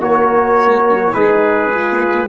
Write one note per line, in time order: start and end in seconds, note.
0.00 1.13 A#3
0.00 1.13 F#4
0.00 1.13 A#4
0.00 1.14 C#5
1.13 2.26 G#3
1.13 1.70 D#4
1.13 2.26 G#4
1.13 2.26 B4
1.71 2.26 F4